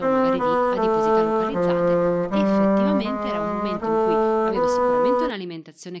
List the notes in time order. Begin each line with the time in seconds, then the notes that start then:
0.01 C4
0.38 B3
0.76 A3
1.53 F3
2.30 G3
3.03 G#3
3.80 A3
4.53 B3